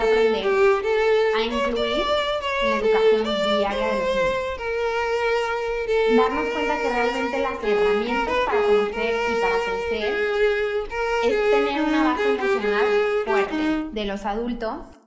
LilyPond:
\new Staff \with { instrumentName = "violin" } { \time 4/4 \tempo 4 = 138 a'4 g'4 a'4. cis''8 | d''4. cis''4 a'4 d''8~ | d''8 c''2 ais'4.~ | ais'4. a'4 ais'4.~ |
ais'4. gis'4 ais'8 b'8 gis'8~ | gis'8 ais'2~ ais'8 gis'4~ | gis'4 ais'4 gis'4 dis'4 | gis'8 g'8 gis'4. g'8 dis'4 | }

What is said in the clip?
aprender a incluir en la educación diaria de los niños. Darnos cuenta que realmente las herramientas para conocer y para crecer es tener una base emocional fuerte de los adultos